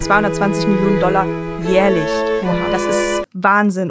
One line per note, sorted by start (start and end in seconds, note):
0.00 1.61 E3
0.00 2.42 E4
0.00 1.63 G#4
0.00 1.60 B4
1.63 2.42 A3
1.63 2.42 A4
1.63 2.45 C#5
2.42 3.23 G#3
2.42 3.24 F4
2.42 3.23 B4
2.42 3.24 D5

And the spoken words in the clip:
220 Millionen Dollar jährlich. Wow. Das ist Wahnsinn.